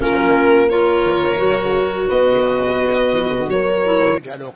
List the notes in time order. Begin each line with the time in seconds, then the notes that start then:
0.00 A#3 C#4 F4 A#4
0.69 F4 A#4 C#5
1.36 F#3 F#4
2.09 B3 B4 D#5
3.47 F#3 A#4 C#5
3.85 E4